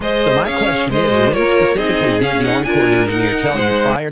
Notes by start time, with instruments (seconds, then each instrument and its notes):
0.00 cello G#3, viola G#4, violin C5 D#5
0.44 cello C#4, violin C#5 F5
0.89 cello G#3, violin C5 D#5
1.09 viola F#4
1.31 cello A#3, viola F4, violin A#4 C#5
1.76 cello C4, viola D#4, violin G#4 D#5
2.21 cello C#4, viola C#4, violin F5
2.42 viola D#4, violin F#5
2.63 cello D4, viola F4, violin A#4 G#5
3.06 viola D#4, cello D#4, violin F#5
3.53 cello G#3, violin C5